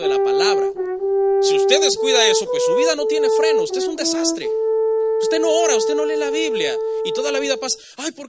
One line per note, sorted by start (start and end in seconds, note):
0.01 0.75 G4
0.75 0.98 F#4
0.98 1.95 G4
1.95 2.44 A4
2.45 2.95 B4
2.97 3.69 A4
3.69 3.93 F#4
3.94 4.41 E4
4.41 7.84 A4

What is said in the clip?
de la palabra. Si usted descuida eso, pues su vida no tiene freno. Usted es un desastre. Usted no ora, usted no lee la Biblia y toda la vida pasa, ay, ¿por